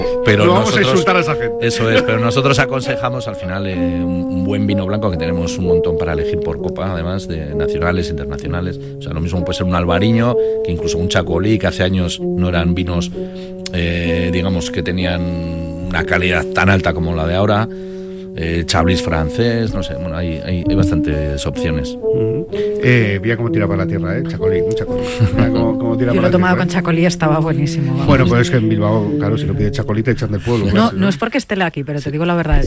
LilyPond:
\new Staff \with { instrumentName = "tuba" } { \time 4/4 \tempo 4 = 64 b4 ais4 b4 cis'4 | c'4 cis'8 b8 a8 gis8 fis4 | gis4 cis4 cis'8 b8 a8 gis8 | fis4 f4 fis4 b4 |
cis'4 fis2. | b4 cis'4 d'8 cis'8 b8 a8 | gis8 fis8 e4 a8 b8 c'4 | f4 e4 f8 e8 d8 cis8 | }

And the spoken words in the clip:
pero no vamos a insultar a esa gente. eso es, pero nosotros aconsejamos al final eh, un, un buen vino blanco que tenemos un montón para elegir por copa, además de nacionales, internacionales. O sea, lo mismo puede ser un albariño que incluso un chacolí, que hace años no eran vinos, eh, digamos, que tenían una calidad tan alta como la de ahora. Eh, Chablis francés, no sé, bueno, hay, hay, hay bastantes opciones. Ujú. Eh, mira cómo tira para la tierra, ¿eh? Chacolí, un chacolí. Mira cómo, cómo tira Yo para lo tomado tierra, con ¿eh? chacolí, estaba buenísimo. vamos. Bueno, pues es que en Bilbao, claro, si lo pide chacolí te echan del pueblo. No, no es porque esté aquí, pero te digo la verdad.